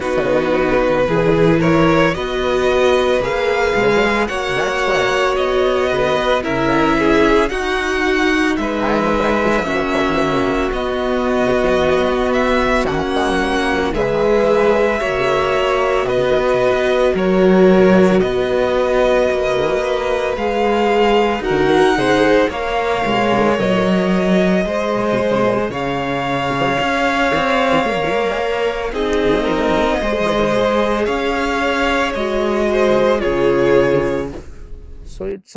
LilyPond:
<<
  \new Staff \with { instrumentName = "violin" } { \time 4/4 \tempo 4 = 56 b'4. cis''8 dis''4 f''4 | fis''4 dis''4 e''4 fis''4 | e''2 dis''4. e''8 | fis''4 e''2 dis''4 |
cis''4 dis''2 f''4 | fis''4 f''4 dis''2 | f''2. dis''4~ | dis''4 f''4 dis''4 cis''4 | }
  \new Staff \with { instrumentName = "violin" } { \time 4/4 fis'4 gis'8 ais'8 b'2 | cis''4. b'8 ais'8 gis'8 fis'4 | b'4 fis'2.~ | fis'4 b'4 cis''4 b'4 |
ais'4 b'2. | ais'8 c''8 cis''2 c''4 | cis''2. gis'8 ais'8 | c''4 cis''4. c''8 gis'4 | }
  \new Staff \with { instrumentName = "viola" } { \time 4/4 dis'4 e'4 fis'4 gis'4 | fis'2 e'4 dis'4~ | dis'4 cis'4 b2 | cis'4 gis'4 fis'2~ |
fis'2. gis'4 | fis'8 gis'8 ais'2 gis'4~ | gis'2 ais'4 dis'4 | gis'2 fis'4 f'4 | }
  \new Staff \with { instrumentName = "cello" } { \time 4/4 b4 e4 b4 ais8 gis8 | ais4 b4 cis'4 dis'4 | gis4 ais4 b2 | ais4 gis4 ais4 b4 |
fis4 b4 ais4 gis4 | dis'4 ais8 gis8 fis4 gis4 | cis4 cis'8 c'8 ais4 c'4 | gis4 cis'4 gis4 cis4 | }
>>